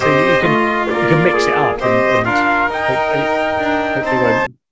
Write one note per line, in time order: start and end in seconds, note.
0.00 0.41 C4
0.00 0.42 G4
0.00 0.43 C5
0.00 0.88 D#5
0.43 0.87 A3
0.43 0.87 F4
0.43 1.77 F4
0.89 1.79 A#3
0.89 1.33 A#4
0.89 1.78 D5
1.33 1.78 G#4
1.79 2.24 C4
1.79 2.25 G4
1.79 2.24 C5
1.79 2.24 D#5
2.24 2.68 D4
2.24 2.70 F4
2.24 4.03 A#4
2.24 2.69 F5
2.68 3.58 D#4
2.68 4.46 D#4
2.68 4.05 G5
3.58 4.01 D4
4.01 4.46 C4
4.01 4.46 C5
4.01 4.46 A5